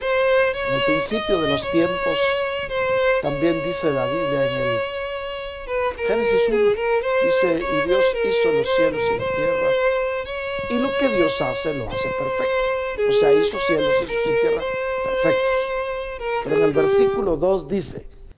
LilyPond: \new Staff \with { instrumentName = "violin" } { \time 4/4 \tempo 4 = 111 c''4 cis''4 dis''4 cis''4~ | cis''4 c''4 cis''2~ | cis''2~ cis''8 b'8 ais'4 | gis'8 ais'8 c''4 cis''8 c''8 ais'4 |
c''8 ais'8 c''2 cis''4~ | cis''2 c''2 | gis'4 cis''8 c''8 ais'4 c''4~ | c''2 ais'8 gis'8 g'4 | }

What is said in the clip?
En el principio de los tiempos, también dice la Biblia en el Génesis 1, dice, y Dios hizo los cielos y la tierra, y lo que Dios hace, lo hace perfecto. O sea, hizo cielos, hizo tierra perfectos. Pero en el versículo 2 dice,